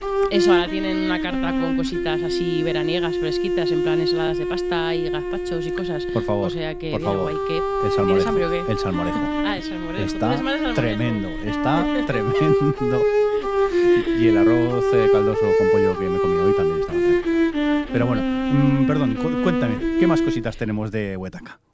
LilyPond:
\new Staff \with { instrumentName = "viola" } { \time 4/4 \tempo 4 = 94 g'8 f'8 dis'4 c'4 f'4~ | f'1~ | f'2. g'4~ | g'2 d'4 dis'4~ |
dis'2 d'4 g'4 | gis'4 g'8 f'8 e'4 g'4 | a'4 g'4. f'8 e'8 d'8 | c'2 b4 e'4 | }